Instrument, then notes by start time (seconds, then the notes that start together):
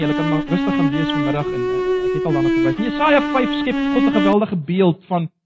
viola
0.00 D4
0.46 C#4
0.91 D4
1.40 F#4
2.29 E4
2.77 D4
3.69 C#4
4.12 D4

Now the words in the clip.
Julle kan maar rustig gaan lees vanmiddag en uh, ek het al daarna verwys. In Jesaja 5 skep God 'n geweldige beeld van